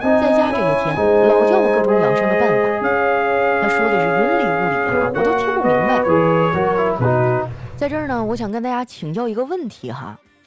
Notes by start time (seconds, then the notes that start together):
0.00 C4 D#4 D#5 G#5
0.48 C#4 E4 C#5
0.94 G#3 D#4 C5
1.87 G#4 D#5
2.81 C#4 C#5 F5
4.91 B3
5.13 A#3 F#4 F#5
5.59 B3 B4 D#5
6.03 E3 G#4 C#5
6.53 F#3 F#4 A#4
6.76 E4
6.98 B2 D#4 F#4 B4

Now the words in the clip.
在家这些天老教我各种养生的办法，她说的是云里雾里啊，我都听不明白。在这儿呢，我想跟大家请教一个问题哈。